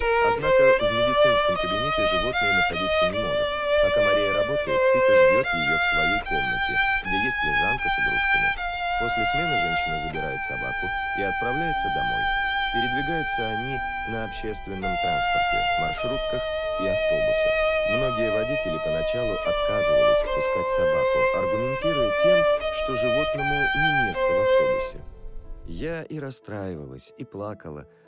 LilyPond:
\new Staff \with { instrumentName = "violin" } { \time 4/4 \tempo 4 = 77 ais'8 c''8 d''4 dis''4 f''8 dis''8 | d''2 c''4 f''4 | g''4 gis''4 g''4 f''4~ | f''4 g''2.~ |
g''2. f''4~ | f''8 dis''2.~ dis''8~ | dis''4 d''4 c''2 | d''4 dis''4 g''4 c''4 | }